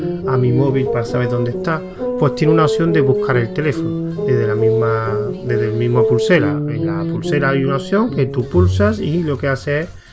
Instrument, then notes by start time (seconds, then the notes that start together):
tuba
0.00 F3
0.21 G3
0.44 D#3
0.67 G#3
0.85 A#3
1.08 B3
1.51 F#3
1.99 B3
2.41 A3
2.86 G#3
3.32 F#3
3.72 E3
4.16 G#3
4.57 A3
5.05 G#3
5.25 F#3
5.46 G#3
5.92 A3
6.35 D3
6.76 E3
7.24 F3
7.65 F#3
8.08 C#3
8.52 F#2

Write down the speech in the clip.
a mi móvil para saber dónde está, pues tiene una opción de buscar el teléfono desde la misma desde el mismo pulsera en la pulsera hay una opción que tú pulsas y lo que hace es